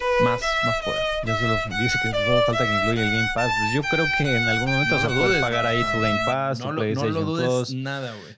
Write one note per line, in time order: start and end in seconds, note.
0.00 0.41 B4
0.41 0.81 E5
0.81 1.23 D#5
1.26 1.69 E5
1.70 2.12 F#5
2.13 2.52 D5
2.52 2.95 E5
2.96 3.37 F#5
3.37 3.79 A5
3.82 4.24 G5
4.24 4.66 F#5
4.66 5.08 G5
5.08 5.50 F#5
5.51 6.35 E5